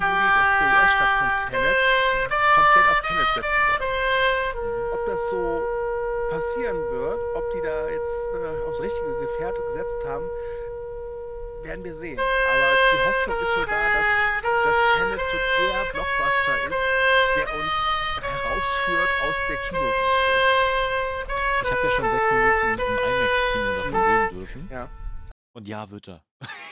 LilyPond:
\new Staff \with { instrumentName = "oboe" } { \time 4/4 \tempo 4 = 79 g'2 c''4 d''4 | dis''8 d''8 c''4 ais'2~ | ais'1~ | ais'1 |
c''4. ais'8 gis'4 ais'4 | c''4 cis''4 c''4 dis''4 | cis''2 c''2 | cis''8 b'8 a'4 b'4. a'8 | }